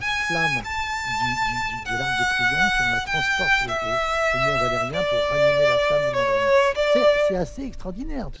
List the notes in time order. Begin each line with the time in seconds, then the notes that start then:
0.00 G#5
0.64 A5
1.85 F#5
3.06 G5
3.68 E5
4.93 D5
6.13 C#5
6.75 D5